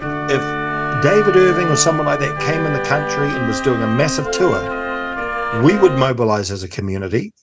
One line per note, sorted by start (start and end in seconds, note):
0.00 2.36 D3
0.00 2.36 A3
0.00 2.34 F#4
0.00 3.28 D5
2.34 3.28 G3
2.34 3.30 B3
2.34 4.21 G4
3.28 4.21 C4
3.28 5.18 C4
3.28 4.24 D#5
4.21 5.15 A3
4.21 6.10 F4
4.21 4.70 F5
4.70 5.16 D#5
5.16 6.10 A#3
5.16 5.63 A#3
5.16 5.62 D5
5.63 6.10 C4
5.63 6.11 D#5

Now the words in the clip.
if David Irving or someone like that came in the country and was doing a massive tour, we would mobilize as a community.